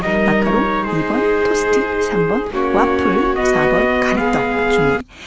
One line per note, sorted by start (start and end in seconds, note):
0.00 0.85 G3
0.00 2.50 D#4
0.00 0.86 A#4
0.00 0.43 D#5
0.44 0.83 C#5
0.83 2.52 G#3
0.83 2.53 G#4
0.83 2.49 C5
2.52 3.35 A#3
2.52 3.36 C#4
2.52 4.18 F#4
2.52 3.35 C#5
3.35 4.17 B3
3.35 5.01 B3
3.35 4.16 D#5
4.16 5.01 G#3
4.16 5.01 G#4
4.16 4.99 F5